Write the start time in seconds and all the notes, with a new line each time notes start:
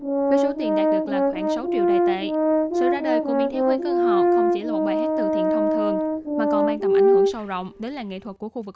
0.00 C#4
0.54 D#4
1.05 C#4
1.32 D#4
1.62 F4
2.17 D#4
2.70 F4
2.97 D#4
3.22 C#4
3.51 C4
3.78 F4
4.59 D#4
6.25 D4
6.80 G4